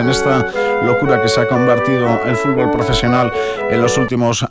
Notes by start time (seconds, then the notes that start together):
0.00 F#3 C#4 A4 F#5
0.51 G#3 B3 B4 F5
1.03 A3 F#4 C#5 F#5
1.53 B3 B4 D5
1.78 G4
2.02 C#4 F#4 A4 E5
2.31 E4
2.55 D4 F#5
2.78 C#4 E4
3.05 B3 F#4 D5
3.31 A3 C#5
3.55 G#3 B3 B4 E5
3.82 F#3 A4 D5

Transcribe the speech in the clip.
en esta locura que se ha convertido el fútbol profesional en los últimos